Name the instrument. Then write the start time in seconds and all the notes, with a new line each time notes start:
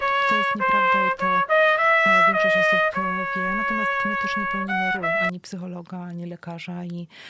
trumpet
0.00 C#5
0.59 C5
1.18 C#5
1.48 D#5
1.77 E5
2.33 D#5
2.93 C#5
4.68 F#5
5.02 E5